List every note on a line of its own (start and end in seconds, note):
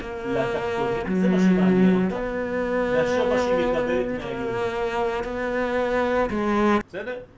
0.00 1.05 A#3
1.06 2.10 F#3
2.10 4.20 B3
4.20 5.24 A#3
5.24 6.29 B3
6.30 6.81 G#3